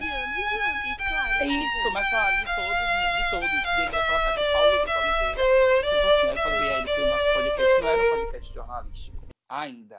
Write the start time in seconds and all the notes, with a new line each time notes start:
0.00 G#5
0.98 G5
1.48 A#5
1.95 G5
2.46 F5
3.41 G5
3.64 F5
3.92 E5
4.36 D5
4.86 E5
5.36 C5
5.82 D5
6.35 E5
6.86 D5
7.57 C5
7.81 A#4